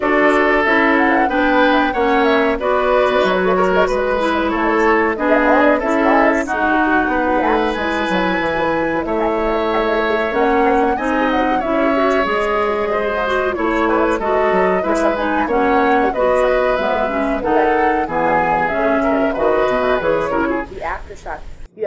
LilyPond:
<<
  \new Staff \with { instrumentName = "flute" } { \time 4/4 \tempo 4 = 93 d''4 e''8 fis''8 g''4 fis''8 e''8 | d''4 cis''4 b'4 cis''4 | dis''4 e''4 fis''2 | gis''2 e''2 |
fis''4 gis''8 fis''8 e''4 dis''4~ | dis''4 cis''4 dis''4 e''8 gis''8 | fis''4 dis''4 e''4 fis''4 | gis''4 e''4 dis''4 cis''4 | }
  \new Staff \with { instrumentName = "oboe" } { \time 4/4 a'2 b'4 cis''4 | b'4. ais'8 b'4 a'4 | gis'4 a'4 fis'4 b'4~ | b'2 cis''2~ |
cis''4 dis''4 cis''2 | c''4 cis''8 b'8 a'4 b'4 | cis''4 b'2 a'4 | gis'4. ais'8 b'4. ais'16 gis'16 | }
  \new Staff \with { instrumentName = "clarinet" } { \time 4/4 fis'4 e'4 d'4 cis'4 | fis'2~ fis'8 e'4. | d'4 e'4 dis'2 | e'1 |
cis'4 dis'4 e'8 fis'8 gis'4~ | gis'8 fis'8 e'4 fis'4 e'8 dis'8 | cis'4 fis'4 b8 cis'8 dis'4 | b4 cis'4 fis'4 gis'8 e'8 | }
  \new Staff \with { instrumentName = "bassoon" } { \time 4/4 d'4 cis'4 b4 ais4 | b4 fis4 gis4 a4 | b4 cis'4 dis'4 b8 a8 | gis8 fis8 e4 a2 |
ais4 c'4 cis'4 gis4~ | gis4 a4 gis8 fis8 gis4 | ais4 b4 gis4 dis4 | e4 cis4 dis8 b,8 e8 cis8 | }
>>